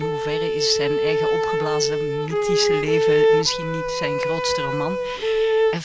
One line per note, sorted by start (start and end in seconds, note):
0.00 2.29 A4
2.30 2.87 G#4
2.87 3.45 A4
3.45 5.18 B4
5.20 5.76 A4